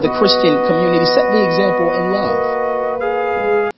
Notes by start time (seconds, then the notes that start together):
0.00 B3 F#4 B4 D#5
2.24 A#3
2.99 G#4 F5
3.36 G#3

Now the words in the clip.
the Christian community. Set the example in love.